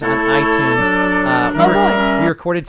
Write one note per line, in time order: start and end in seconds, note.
0.01 0.77 A3
0.01 0.77 E4
0.01 1.53 A4
0.01 0.74 C#5
0.74 1.54 F#3
0.74 1.92 D4
0.74 1.51 D5
1.53 2.29 G3
1.53 2.29 A#4
1.53 2.29 E5
1.93 2.29 C#4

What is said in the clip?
on iTunes. Uh, we Oh, boy. We recorded